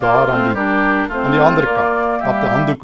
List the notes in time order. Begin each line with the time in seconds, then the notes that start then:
0.00 A#3 F4 D5
0.26 A3 C4 C5
0.53 G3 D4 G4 A#4
1.08 A3 C4 F4 C5
1.63 A#3 D5
2.19 G3 G4 E5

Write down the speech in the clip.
daar aan die aan die ander kant wat 'n handdoek